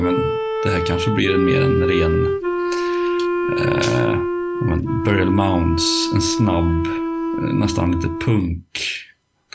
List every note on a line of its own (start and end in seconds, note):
0.00 1.20 A4
1.23 2.41 G4
2.41 4.81 F4
4.83 8.41 E4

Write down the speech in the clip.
Men det här kanske blir en mer en ren eh, Burial Mounds, en snabb, eh, nästan lite punk,